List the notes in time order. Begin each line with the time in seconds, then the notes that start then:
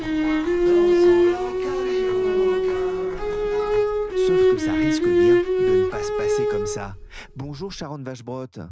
0.00 D#4
0.45 F4
1.35 F#4
3.17 G#4
4.11 F#4
4.56 D#4
5.00 F4
5.44 F#4
5.91 G#4